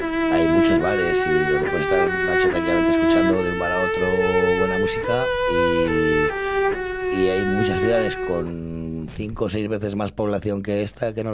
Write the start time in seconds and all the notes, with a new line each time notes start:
0.00 E4
0.80 F#4
1.67 G4
2.07 F#4
2.52 E4
3.33 A4
5.03 B4
5.87 A4
6.30 G4
6.73 F#4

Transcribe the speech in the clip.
Hay muchos bares y donde puedes estar noche tranquilamente escuchando de un bar a otro buena música y, y hay muchas ciudades con cinco o seis veces más población que esta que no